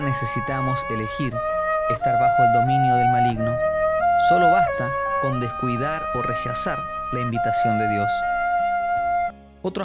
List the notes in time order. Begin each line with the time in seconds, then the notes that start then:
0.00 C#5
1.31 D#5
2.00 F5
2.65 F#5
3.35 D#5
4.00 F5
4.66 C#5
5.32 D#5
7.34 F5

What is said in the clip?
necesitamos elegir estar bajo el dominio del maligno. Solo basta con descuidar o rechazar la invitación de Dios. Otro